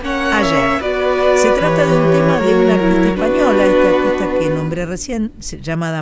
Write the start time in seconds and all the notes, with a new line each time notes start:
0.00 A#3 C#4 C#5 F#5
0.41 E5
0.79 B3 F#4 B4 D5
1.60 E3 G4 C#5
2.38 F#3 F#4 A#4
2.79 E4
3.14 B3 D4 F#4 B4